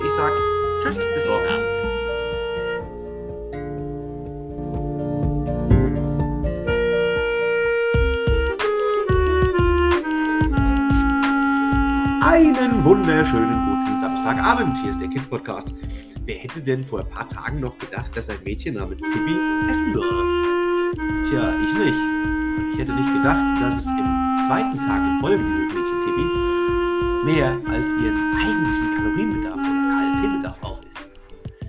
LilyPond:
\new Staff \with { instrumentName = "clarinet" } { \time 4/4 \tempo 4 = 63 gis'4 ais'2 gis'4~ | gis'2. ais'4~ | ais'4 gis'8 fis'8 f'8 dis'8 cis'4~ | cis'4 c'2. |
cis'1 | dis'4 f'4 dis'2 | cis'4 c'4 cis'8 dis'8 f'4~ | f'4 dis'2 cis'4 | }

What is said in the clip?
ich sage Tschüss, bis morgen Abend. Einen wunderschönen guten Samstagabend. Hier ist der Kids Podcast. Wer hätte denn vor ein paar Tagen noch gedacht, dass ein Mädchen namens Tippi essen würde? Tja, ich nicht. Und ich hätte nicht gedacht, dass es im zweiten Tag in Folge dieses Mädchen Tippi mehr als ihren eigentlichen Kalorienbedarf oder KLC-Bedarf aufisst.